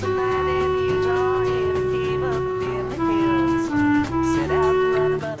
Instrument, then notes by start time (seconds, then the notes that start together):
clarinet
0.02 F#4
2.96 E4
3.68 D4
4.08 E4
4.45 F#4